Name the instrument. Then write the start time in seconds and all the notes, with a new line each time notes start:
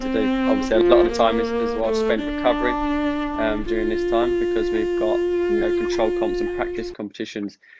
viola
0.00 C4
0.73 F3
1.09 A#3
1.85 A3
2.17 D4
3.65 F4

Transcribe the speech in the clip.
to do. Obviously, a lot of the time is as well spent recovering um, during this time because we've got you know control comps and practice competitions